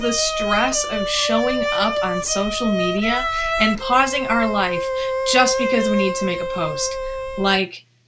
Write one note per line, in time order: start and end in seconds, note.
0.00 0.73 D#5
0.73 2.25 D5
2.27 3.00 D#5
3.00 3.76 E5
3.79 7.58 C5